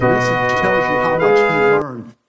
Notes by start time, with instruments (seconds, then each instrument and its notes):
0.00 tuba B2, trombone F#4, horn B4, trumpet D#5
0.60 tuba B3
1.19 tuba G#3, trombone G#4, trumpet F5